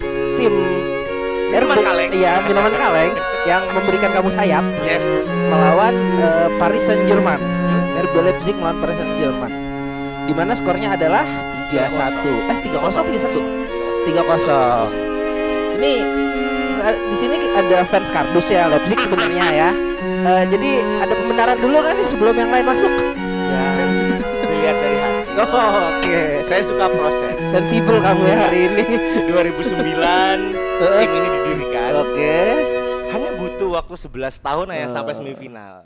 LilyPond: <<
  \new Staff \with { instrumentName = "violin" } { \time 4/4 \tempo 4 = 57 cis''4. dis''8 f''4 fis''8 f''8 | dis''4 cis''8 ais'8 c''4 cis''4 | dis''4 f''2.~ | f''4 cis''4 dis''4 f''4 |
gis''2. ais''4~ | ais''4 gis''4 fis''4 f''4 | fis''4 dis''4 gis''2 | fis''4 e''4 dis''2 | }
  \new Staff \with { instrumentName = "violin" } { \time 4/4 gis'4 ais'8 c''8 cis''2~ | cis''8 c''8 cis''4 gis'2~ | gis'2.~ gis'8 ais'8 | c''4 ais'4 gis'2 |
cis''4 dis''4 cis''2~ | cis''4. b'8 ais'4 b'4 | cis''4 b'2.~ | b'4 cis''4 b'2 | }
  \new Staff \with { instrumentName = "viola" } { \time 4/4 f'4 fis'4 gis'4 ais'4~ | ais'8 gis'16 fis'16 gis'8 fis'16 f'16 dis'4 cis'4~ | cis'8 c'8 cis'2. | c'4 f'4 dis'4 cis'8 c'8 |
f'4 dis'4 f'4 fis'4~ | fis'4 f'4 cis'4 gis'4 | cis'4 fis'4 e'2 | fis'1 | }
  \new Staff \with { instrumentName = "cello" } { \time 4/4 cis4 cis'4. b8 ais8 gis8 | fis8 dis8 f8 fis8 gis8 fis8 f8 cis8 | gis4 cis2 cis'4 | a4 ais4 c'4 cis'4 |
ais4 c'4 cis'4 fis8 gis8 | ais8 b8 cis'4 fis4 gis4 | ais4 b4 e4 e'4 | dis'4 ais4 b2 | }
>>